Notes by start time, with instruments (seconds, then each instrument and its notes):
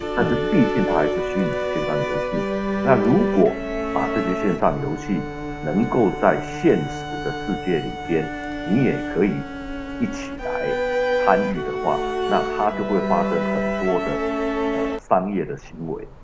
0.00 cello D4, viola F#4, violin A4 D5
1.15 cello B3, violin B4
2.31 cello G3, viola G4
3.44 cello A3, viola C#4, violin A4 E5
4.59 cello D3, viola D4, violin F#5
8.05 cello D4
9.27 cello C#4
10.37 cello B3, violin B4 G5
11.54 cello A3, violin F#4 F#5
12.67 cello G3, violin B4 E5
13.84 cello A3, viola C#4, violin A4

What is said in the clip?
但是毕竟它还是虚拟线上游戏。那如果把这些线上游戏能够在现实的世界里边，你也可以一起来参与的话，那它就会发生很多的呃商业的行为。